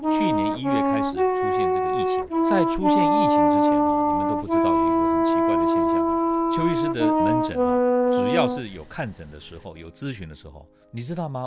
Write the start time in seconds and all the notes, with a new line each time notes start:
0.00 D#4
0.59 C#4
1.12 F#4
2.27 E4
2.78 D4
4.44 E4
6.95 D#4
7.51 B3